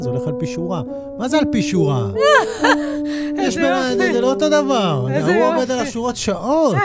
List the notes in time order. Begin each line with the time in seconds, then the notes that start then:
0.00 B3
0.86 C#4
1.29 D4
1.75 G3
2.12 A3
2.59 D4
3.44 F#3
3.88 G3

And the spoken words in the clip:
זה הולך על פי שורה. מה זה על פי שורה? יש בין, זה, זה לא אותו דבר. איזה יופי. הוא עובד על השורות שעות,